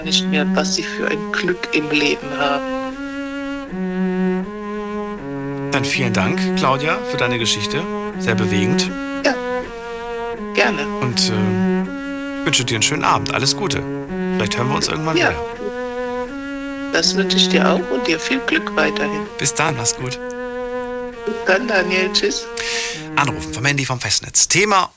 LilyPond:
\new Staff \with { instrumentName = "cello" } { \time 4/4 \tempo 4 = 81 fis4 gis4 ais4 c'4 | cis'4 fis4 gis4 cis4 | fis4 b4 gis4 fis4 | cis'8 b8 ais4 gis4 fis4 |
cis'4 cis2 fis8 gis8 | ais4 b4 cis'4 fis4 | b8 ais8 gis4 ais4 b4~ | b8 ais8 gis4 ais4 dis4 | }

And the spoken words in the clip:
nicht mehr, was sie für ein Glück im Leben haben. Dann vielen Dank, Claudia, für deine Geschichte. Sehr bewegend. Ja, gerne. Und äh, ich wünsche dir einen schönen Abend. Alles Gute. Vielleicht hören wir uns irgendwann ja. wieder. Das wünsche ich dir auch und dir viel Glück weiterhin. Bis dann, mach's gut. Bis dann, Daniel. Tschüss. Anrufen vom Handy vom Festnetz. Thema